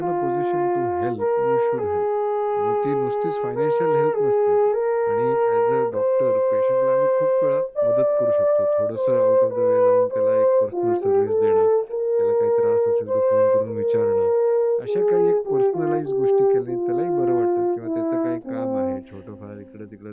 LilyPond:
\new Staff \with { instrumentName = "horn" } { \time 4/4 \tempo 4 = 101 f'2 ais'4 gis'4~ | gis'2 ais'4 gis'4 | ais'2 c''2~ | c''4 d''2 c''4 |
b'4 c''4 f'8 g'8 a'4 | ais'2 c''4 ais'4~ | ais'4 gis'4 g'8 f'8 g'4 | f'2 e'4 c'4 | }